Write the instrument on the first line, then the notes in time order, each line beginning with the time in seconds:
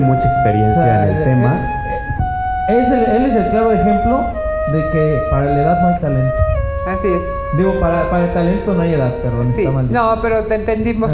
flute
0.00 F5
0.50 F#5
1.08 G#5
2.18 F#5
3.27 F5
4.33 D#5
5.43 F5
6.01 D#5
6.55 C#5
7.63 C5
8.17 A#4